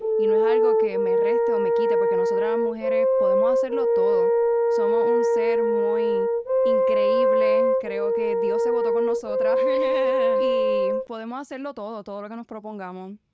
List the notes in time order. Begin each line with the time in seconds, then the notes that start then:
0.00 A4
0.91 A#4
2.81 C5
3.69 A#4
6.45 C5
7.84 A#4
9.25 C5